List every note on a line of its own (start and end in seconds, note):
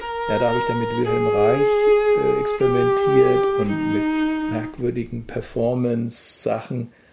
0.00 1.04 A#4
1.04 2.59 G#4
2.59 3.65 G4
3.67 4.73 D#4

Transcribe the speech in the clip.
ja, da habe ich dann mit Wilhelm Reich äh, experimentiert und mit merkwürdigen Performance-Sachen.